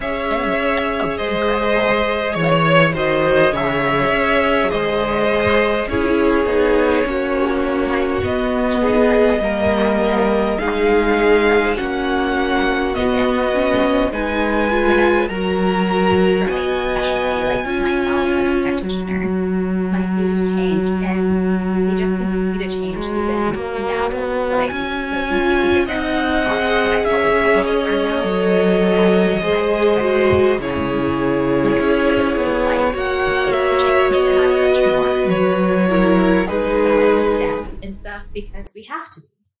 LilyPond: <<
  \new Staff \with { instrumentName = "violin" } { \time 4/4 \tempo 4 = 51 e''4 dis''4 cis''8 dis''8 e''4 | dis''4 cis''2 dis''4~ | dis''4 f''4 fis''4 dis''4 | gis''4 ais''4 gis''2 |
ais''1~ | ais''4 gis''4 fis''4 e''8 dis''8~ | dis''2 cis''2 | fis''8 e''8 dis''4 cis''4 b'4 | }
  \new Staff \with { instrumentName = "violin" } { \time 4/4 cis''4 c''4 cis''8 c''8 cis''4 | c''4 gis'4 fis'4. gis'8 | ais'4 gis'4 fis'2 | b'4 ais'4 dis''4 cis''4~ |
cis''1~ | cis''2 dis''4 cis''4~ | cis''4 c''4 gis'2 | cis''4. b'4 ais'8 gis'4 | }
  \new Staff \with { instrumentName = "viola" } { \time 4/4 gis'2~ gis'8 fis'8 gis'4~ | gis'4 e'8 dis'8 cis'4 b4 | ais4 dis'4 cis'4 b8 cis'8 | dis'8 f'8 fis'2 f'4 |
fis'1~ | fis'4. f'8 dis'8 gis'4. | a'4 gis'8 fis'8 e'2 | fis'2~ fis'8 e'8 dis'4 | }
  \new Staff \with { instrumentName = "cello" } { \time 4/4 cis'4 gis4 e8 dis8 cis8 cis'8 | gis4 cis'8 b8 ais4 b4 | g4 gis4 ais4 b4 | gis4 fis4 b4 cis'4 |
fis2.~ fis8 gis8 | ais8 b8 cis'4 c'4 cis'4 | fis4 gis4 cis4 cis'8 b8 | ais4 b4 fis4 gis4 | }
>>